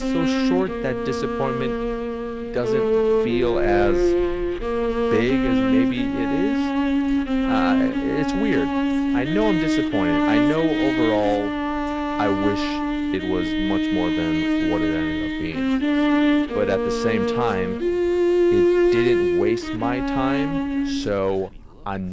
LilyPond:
\new Staff \with { instrumentName = "viola" } { \time 4/4 \tempo 4 = 91 c'4 ais2. | a4 f2 ais4 | c'4 cis'2 c'4 | cis'2 dis'4 d'4 |
dis'4 d'2. | dis'2.~ dis'8 c'8 | d'4 ais2 f'4~ | f'4.~ f'16 dis'16 cis'2 | }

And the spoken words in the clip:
so short. That disappointment doesn't feel as big as maybe it is. Uh, it's weird. I know I'm disappointed. I know overall, I wish it was much more than what it ended up being. But at the same time, it didn't waste my time, so I'm